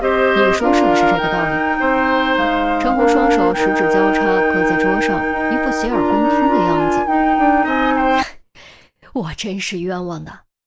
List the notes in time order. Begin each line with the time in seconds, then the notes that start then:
0.00 C4 G4 C5 D#5
0.59 D4 F4 A#4 F5
1.17 D#4 G5
1.80 C4 C5
2.36 G#3 F5
2.94 A#3 D4 A#4
3.52 D#3 D#4 G5
5.31 D#4
5.88 D4 F4 A#5
6.20 D#4
6.47 F4
6.78 G#5
7.06 D#4 G5
7.38 D4
7.64 C4 D#5 G#5
7.96 C5 G5